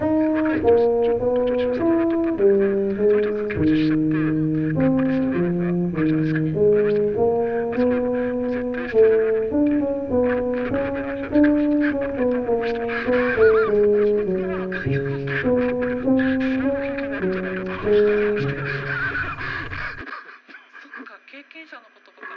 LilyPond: \new Staff \with { instrumentName = "tuba" } { \time 4/4 \tempo 4 = 101 dis'4 ais4 b4 e'4 | g4 gis4 dis2 | c'4 f4 dis4 gis4 | ais4 b2 a4 |
d'8 cis'8 b4 cis'4 d'4 | cis'8 b8 ais4 b8 a8 gis4 | fis4 cis4 b4 c'4 | cis'4 fis4 gis4 cis4 | }